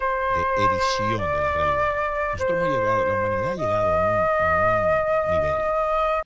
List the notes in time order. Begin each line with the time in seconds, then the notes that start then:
0.00 C5
1.17 D5
2.38 C5
3.56 D#5